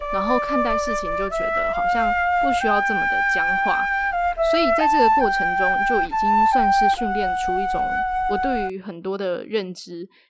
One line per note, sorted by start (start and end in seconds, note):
0.00 1.30 D5
1.30 1.74 E5
1.74 2.59 F5
2.59 4.11 G5
4.12 4.34 F5
4.36 4.79 E5
4.79 5.20 A5
5.20 6.07 G5
6.11 6.52 A5
6.52 6.95 G5
6.96 8.70 F#5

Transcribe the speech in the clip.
然后看待事情就觉得好像不需要这么的僵化，所以在这个过程中就已经算是训练出一种我对于很多的认知。